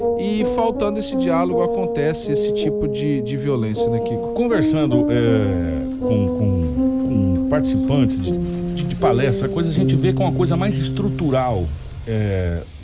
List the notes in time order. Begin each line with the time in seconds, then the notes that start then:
0.00 A#3
0.40 B3
0.74 C#4
1.11 C4
1.50 A#3
2.24 G#3
3.75 A#3
4.50 D#4
4.90 D4
5.25 C4
6.01 B3
6.75 C4
8.25 F3
9.00 G3
9.75 C3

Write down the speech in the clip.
e faltando esse diálogo acontece esse tipo de, de violência, né, Kiko? Conversando é, com, com, com, participantes de, de, de, palestra, coisa a gente vê com uma coisa mais estrutural é,